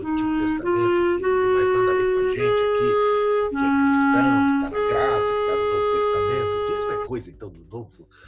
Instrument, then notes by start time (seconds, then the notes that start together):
clarinet
0.00 D#4
0.62 F4
1.19 F#4
2.35 G#4
3.51 C#4
4.71 G#4